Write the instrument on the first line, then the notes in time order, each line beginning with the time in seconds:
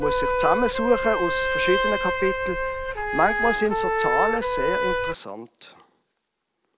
oboe
0.00 B4
0.73 C5
2.95 G#4
3.69 A4
4.40 B4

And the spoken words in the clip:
muss sich zusammensuchen aus verschiedenen Kapiteln. Manchmal sind so Zahlen sehr interessant.